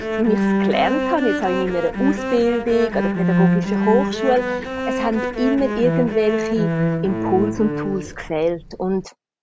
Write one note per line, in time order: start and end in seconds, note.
0.00 0.24 A3
0.25 0.72 G3
0.72 1.18 C4
1.18 1.43 D4
1.43 1.67 C4
1.69 1.93 A#3
1.95 2.16 G3
2.16 2.41 C4
2.41 2.66 A#3
2.69 2.92 A3
2.92 3.14 G3
3.14 3.63 F3
3.65 4.12 G3
4.12 4.37 A3
4.37 4.62 B3
4.65 5.13 C4
5.14 5.33 B3
5.33 5.58 A3
5.59 5.82 G#3
5.82 6.07 E3
6.10 6.56 A3
6.56 7.04 E3
7.06 7.55 A2
7.55 8.04 D3